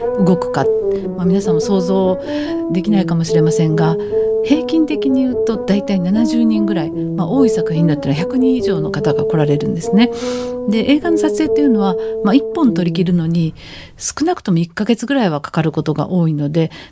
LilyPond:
\new Staff \with { instrumentName = "tuba" } { \time 4/4 \tempo 4 = 147 b4. a8 g8 fis8 g8 a8 | b4 cis'8 d'8 e'4 e4 | a4 gis4 a4 b4 | gis8 cis'8 a8 b8 cis'4 dis'4 |
e'4 e4 a4 d'8 cis'8 | b8 a8 g4 a2 | ais4 b2 gis4 | a2. e4 | }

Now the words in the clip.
動くか、まあ、皆さんも想像できないかもしれませんが 平均的に言うと大体70人ぐらい、まあ、多い作品だったら100人以上の方が来られるんですね。で映画の撮影っていうのは、まあ、1本撮り切るのに 少なくとも1ヶ月ぐらいはかかることが多いので